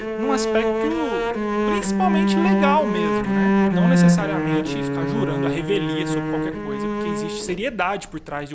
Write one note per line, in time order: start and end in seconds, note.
0.00 0.91 A3
0.91 1.34 A#3
1.34 1.81 G#3
1.84 2.77 G3
2.77 3.24 G#3
3.25 3.71 G3
3.71 4.18 F3
4.19 4.65 D#3
4.65 5.58 C#3
5.58 6.52 D#3
6.53 7.47 G#3